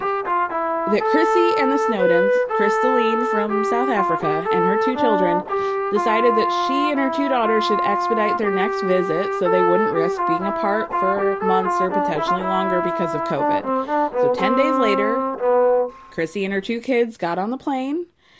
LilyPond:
\new Staff \with { instrumentName = "trombone" } { \time 4/4 \tempo 4 = 121 g'8 f'8 e'4 a'2 | b'4 a'2 g'4 | f'8 g'8 a'4 d'4 g'4 | f'2 e'4 f'4~ |
f'4 g'2 a'4 | g'8 f'8 e'4 f'8 g'8 a'8 f'8 | d'8 e'16 f'16 e'2 d'8 c'8 | d'8 b8 c'2 b4 | }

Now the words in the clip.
that Chrissy and the Snowdens, Crystalline from South Africa, and her two children decided that she and her two daughters should expedite their next visit so they wouldn't risk being apart for months or potentially longer because of COVID. So 10 days later, Chrissy and her two kids got on the plane,